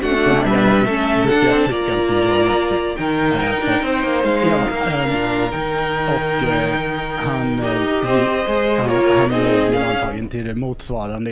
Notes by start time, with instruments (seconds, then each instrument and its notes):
0.00 cello A3, viola D4, violin F#4 F#5
0.44 cello G3, violin B4 E5
0.85 cello A3, viola C#4, violin A4
1.28 viola D4, cello D4, violin F#5
1.50 cello C4
1.63 cello A#3, violin A5
1.70 viola F4, violin D5 A#5
2.95 cello D#3, viola D#4, violin A#4 G5
3.42 cello D#4
3.61 cello D4
3.82 cello C4, violin C5
4.03 cello A#3
4.23 cello G#3, violin F5
4.68 cello A#3, violin A#4
5.07 cello A#2, viola D4
5.51 cello D#3, viola D#4, violin G5
7.61 cello D#4, viola G4, violin D#5
8.03 cello C4, violin C5
8.46 cello G#3, viola G#4
8.86 cello A#3, viola F4, violin A#4 C#5
9.29 cello C4, viola D#4, violin G#4 D#5
9.72 viola C#4, cello C#4, violin F5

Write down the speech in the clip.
den här gamla duk, duktiga flickan-syndromet, typ. Eh, fast i alla fall. ehm, och eh, han, eh, han, han eh, blev antagen till det motsvarande